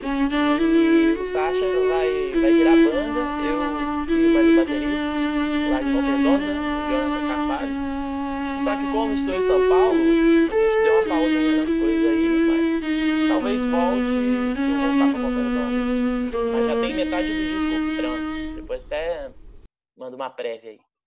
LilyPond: \new Staff \with { instrumentName = "viola" } { \time 4/4 \tempo 4 = 103 cis'8 d'8 e'4 fis'2 | e'4 d'2 e'4 | d'2 cis'4 d'4~ | d'4 cis'2. |
fis'4 e'4 a'4 dis'4 | e'2 dis'4 b4~ | b4 cis'4 b2 | ais4 dis'2. | }